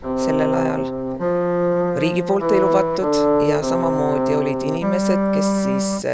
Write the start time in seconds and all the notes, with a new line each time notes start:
0.02 C3
1.18 F3
2.38 E3
3.00 D3
3.59 C3
4.80 G3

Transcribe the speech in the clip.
sellel ajal. riigi poolt ei lubatud ja samamoodi olid inimesed, kes siis